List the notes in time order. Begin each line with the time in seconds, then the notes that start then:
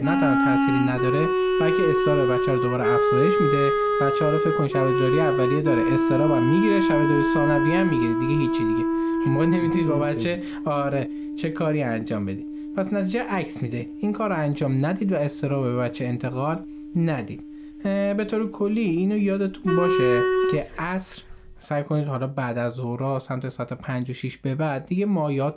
0.00 C#4
0.94 F#4
2.80 G#4
4.69 F#4
5.62 E4
10.28 D4
19.64 F#4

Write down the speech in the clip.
نه تنها تأثیری نداره بلکه استار بچه رو دوباره افزایش میده. بچه رو فکر کن شبداری اولیه داره. استراب هم می‌گیره شبداری ثانویه هم می‌گیره. دیگه هیچی دیگه. اون موقع نمی‌تونید با بچه آره چه کاری انجام بدید پس نتیجه عکس میده. این کار رو انجام ندید و استراب به بچه انتقال ندید. به طور کلی اینو یادتون باشه که عصر سعی کنید حالا بعد از ظهر سمت ساعت 5 و 6 به بعد دیگه مایات